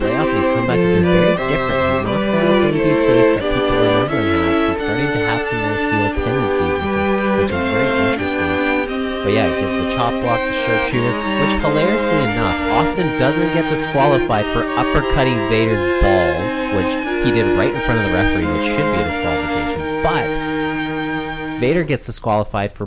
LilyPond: <<
  \new Staff \with { instrumentName = "violin" } { \time 4/4 \tempo 4 = 88 c''4. d''8 e''4 d''4 | c''4 d''4 e''4 fis''4 | a''4 g''2 f''4 | g''4 dis''2 g''4 |
ais''4 f''2 g''4~ | g''4 ais''2 gis''4~ | gis''2 g''4 f''4~ | f''4 g''2. | }
  \new Staff \with { instrumentName = "violin" } { \time 4/4 g'4 a'8 b'8 c''4 b'4 | a'4 g'4 a'2~ | a'4 g'4 b'4 c''4 | g'2. c''4 |
cis''4 c''4 ais'2~ | ais'4 dis''8 cis''8 c''2~ | c''4 ais'2 c''4 | ais'1 | }
  \new Staff \with { instrumentName = "viola" } { \time 4/4 e'4 f'4 g'4. f'8 | e'4 d'4 e'4 d'4~ | d'2 g'4 c'4 | d'4 c'2 dis'4~ |
dis'2 d'4 dis'4~ | dis'8 f'8 g'2 f'4 | dis'4 f'4 dis'2 | d'4 dis'2. | }
  \new Staff \with { instrumentName = "cello" } { \time 4/4 c'4 f4 c4 g4 | a4 b4 cis'4 d'4~ | d'4 b4 g4 a4 | b4 c'2~ c'8 ais8 |
gis8 g8 gis4 ais4 dis4~ | dis4 dis'4 e'4 f'4 | c'4 d'4 dis'4 gis4 | ais4 dis2. | }
>>